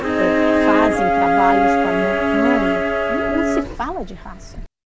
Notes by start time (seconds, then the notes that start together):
0.00 C4 D#4 G#4 D#5
0.91 C#4 F5
1.84 E5